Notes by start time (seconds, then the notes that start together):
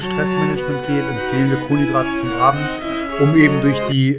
0.00 F#3 F#4 C#5 A5
0.55 B3 B4 F#5
0.88 C#4 E4
1.15 D#4 F#4
1.41 B3 D#4
1.67 E4 G#5
1.98 C#4 C#5
2.24 A#3 F#5
2.52 C4 D#4 D#5
2.80 C#4 E4 E5
3.08 G#4 C#5
3.36 F#3 A4 D#5
3.63 G#3 G#4 C5
3.81 F#4